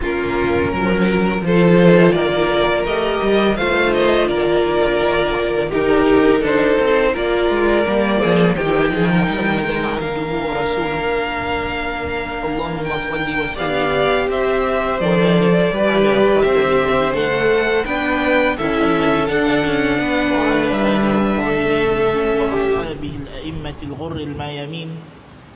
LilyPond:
<<
  \new Staff \with { instrumentName = "violin" } { \time 4/4 \tempo 4 = 84 ais'2 c''4 d''4 | dis''4 f''8 dis''8 d''2 | ais'4 c''4 d''2 | g''2 f''2~ |
f''2 g''4 f''4 | e''4 d''2 e''4 | fis''4 g''4 e''4 fis''4~ | fis''4 e''2. | }
  \new Staff \with { instrumentName = "violin" } { \time 4/4 f'4 ais'4 a'4 ais'4~ | ais'4 c''4 ais'2 | g'4 a'4 ais'4. gis'8 | g'8 gis'16 ais'2.~ ais'16~ |
ais'2. d''4 | c''2 b'4 c''4~ | c''4 b'4 a'2 | b'2 a'4. g'8 | }
  \new Staff \with { instrumentName = "viola" } { \time 4/4 cis'2 f'2 | g'4 f'2. | dis'2 f'4 ais4 | dis'2 d'2~ |
d'2. g'4~ | g'4 a'4 g'2 | a'4 d'4 e'4 d'4~ | d'2. cis'4 | }
  \new Staff \with { instrumentName = "cello" } { \time 4/4 ais4 fis4 f4 ais4 | a8 g8 a4 ais2 | dis'4 d'8 c'8 ais8 gis8 g8 f8 | dis8 f8 g8 gis8 ais2~ |
ais2. b4 | c'4 f4 g4 c'4 | a4 b4 cis'4 d'8 cis'8 | b8 a8 g4 a2 | }
>>